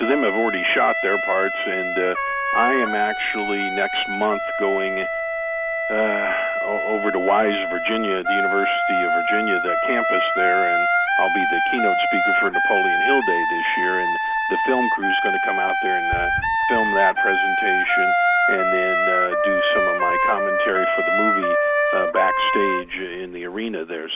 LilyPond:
\new Staff \with { instrumentName = "trumpet" } { \time 4/4 \tempo 4 = 84 e''2. cis''4 | fis''2 e''2~ | e''2.~ e''8 f''8~ | f''4. e''4 f''4 g''8~ |
g''8 f''4 g''4 a''4.~ | a''4 g''2 a''4 | g''4 f''4 e''4 d''4 | c''8 d''8 e''4 d''4 c''4 | }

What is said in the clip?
of them have already shot their parts. And uh, I am actually next month going uh, over to Wise, Virginia, the University of Virginia, the campus there, and I'll be the keynote speaker for Napoleon Hill Day this year. And the film crew is going to come out there and uh, film that presentation and then uh, do some of my commentary for the movie uh, backstage in the arena there.